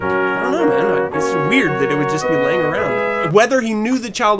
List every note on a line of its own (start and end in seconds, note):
0.00 1.10 F#3
0.00 0.55 C#4
0.00 0.57 F#4
0.00 0.56 A#4
0.55 1.11 A#3
0.55 1.10 C#4
0.55 1.12 F#4
1.10 1.65 A#3
1.10 1.64 C#4
1.10 1.65 F#4
1.10 2.20 C#5
1.64 2.21 F#3
1.64 2.75 F#4
1.64 2.21 A#4
2.20 2.78 B3
2.20 3.31 B4
2.20 2.76 D#5
2.76 3.31 G#3
2.76 3.31 G#4
2.76 3.31 E5